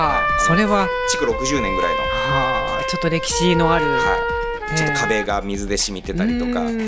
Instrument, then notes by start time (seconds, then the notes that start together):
oboe
0.00 D5
0.64 B4
1.31 C5
3.30 A#4
4.60 G#4